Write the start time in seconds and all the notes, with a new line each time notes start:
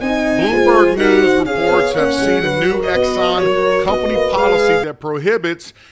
0.00 C4 D#4 D#5 G#5
0.50 G#3 F4 C5
0.96 D#4 F#4 A#4 F#5
1.21 C5
1.44 C#4 G#4 C#5 F5
1.69 B3
1.93 A#3 C#4 F#5
2.20 G#3
2.40 F#3 F#4 B4
2.69 A#4
2.83 D#5
2.91 B3 B4
3.37 F#3 A#4 C#5
3.87 B3 B4 D#5
4.13 A#3
4.35 G#3 G#4 F5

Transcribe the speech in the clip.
Bloomberg News reports have seen a new Exxon company policy that prohibits